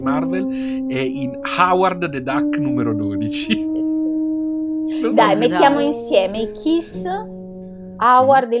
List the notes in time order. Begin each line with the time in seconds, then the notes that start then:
0.00 C4
1.13 C#4
2.29 D4
3.42 D#4
5.72 A#3
6.34 G#3
6.92 F#3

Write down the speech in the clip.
Marvel è in Howard the Duck numero 12. So dai, mettiamo dai. insieme i Kiss, Howard sì.